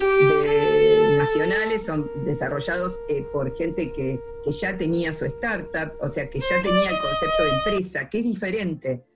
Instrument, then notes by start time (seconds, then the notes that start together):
violin
0.00 G4
0.46 A4
1.80 A#4
6.41 C5
6.65 D5
6.88 D#5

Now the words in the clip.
nacionales son desarrollados eh, por gente que, que, ya tenía su startup, o sea, que ya tenía el concepto de empresa, que es diferente.